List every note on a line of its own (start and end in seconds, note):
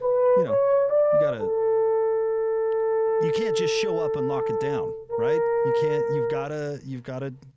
0.00 0.46 B4
0.46 0.89 C#5
0.89 1.36 D5
1.39 5.09 A4
5.09 6.48 A#4